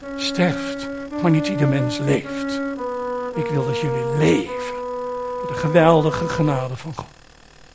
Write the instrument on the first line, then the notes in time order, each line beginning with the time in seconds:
bassoon
0.01 C#4
1.10 D4
2.23 C#4
2.76 B3
3.32 A#3
4.45 B3